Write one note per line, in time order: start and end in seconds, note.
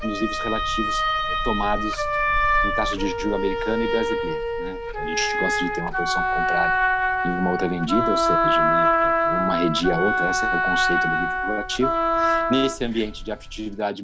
0.00 1.97 D#5
1.97 2.95 D5
2.97 4.93 A#4
4.93 5.91 G#4
5.91 7.87 F#4
7.87 9.82 E4
9.82 11.79 F#4
11.79 12.78 E4